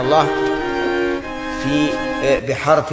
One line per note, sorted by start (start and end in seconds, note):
0.00 0.60 D#4
0.00 0.60 G4
0.00 1.20 A#4
0.00 1.21 G5
0.60 1.22 C#4
0.60 1.20 F4
1.21 2.39 C4
1.21 2.39 D#4
1.21 2.39 C5
1.21 2.39 G#5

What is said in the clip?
الله في بحرف